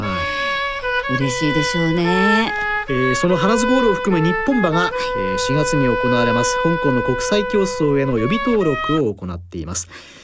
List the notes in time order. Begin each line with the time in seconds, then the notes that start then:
0.01 C#5
0.82 B4
1.02 C#5
1.20 B4
2.03 A4
2.45 G#4
2.87 C#5
3.28 B4
4.09 A4
4.50 G#4
4.71 A4
4.91 B4
8.16 C#5
8.59 D#5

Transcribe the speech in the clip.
はい。嬉しいでしょうね えーそのハナズゴールを含む日本馬が、えー4月に行われます。香港の国際競争への予備登録を行っています、